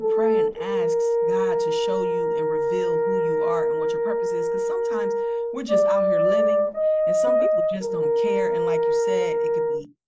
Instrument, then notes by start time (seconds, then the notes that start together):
horn
0.00 A4
0.56 A#4
5.68 D5
6.74 D#5
7.80 A#4